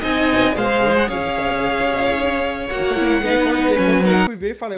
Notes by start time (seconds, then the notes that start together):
0.00 C4 D#4 D#5 G#5
0.53 G#3 G#4 C5 F5
0.96 F#5
1.08 C#4 C#5 F5
2.68 A#3 F#4 F#5
2.95 E4
3.21 B3 D#4 B4
3.75 F#3 C#4 G#5
4.04 D#4 A#4 F#5